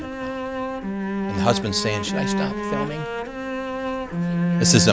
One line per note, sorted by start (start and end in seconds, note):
0.00 0.82 C4
0.82 1.64 G3
1.64 2.05 G#3
2.08 2.49 G3
2.49 2.87 G#3
2.87 3.25 A#3
3.25 4.08 C4
4.11 4.92 F3